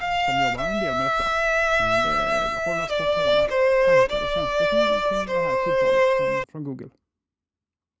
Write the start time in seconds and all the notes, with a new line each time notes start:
0.00 F5
0.57 E5
2.89 D5
3.50 C5
4.09 D5
5.27 C5